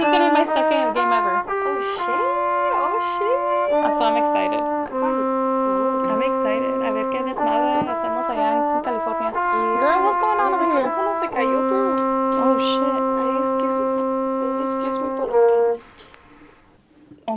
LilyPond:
\new Staff \with { instrumentName = "trombone" } { \time 4/4 \tempo 4 = 122 d'4 dis'4 f'4 g'4 | f'2.~ f'8 d'8~ | d'2 c'2~ | c'2. d'4 |
e'4 d'4 e'4 f'4~ | f'2 e'4 c'4~ | c'1~ | c'2. ais4 | }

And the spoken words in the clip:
is gonna be my second game ever. Oh, shit. Oh, shit. Uh, So I'm excited. I've gone. Oh. I'm excited. A ver qué desmadre hacemos allá en California. Mira, Girl, what's going on over here? micrófono se cayó, bro. Oh shit. Ay, excuse me. Ay, excuse me por los que. Oh